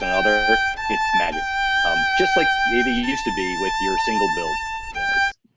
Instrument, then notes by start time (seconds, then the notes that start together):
violin
0.00 G5
0.76 A5
1.32 G5
3.02 A5
4.94 G5